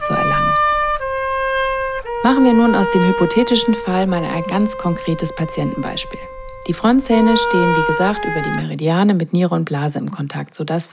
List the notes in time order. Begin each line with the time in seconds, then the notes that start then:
0.00 D5
0.99 C5
2.04 A#4
4.06 C5
7.10 A#4
8.13 G#4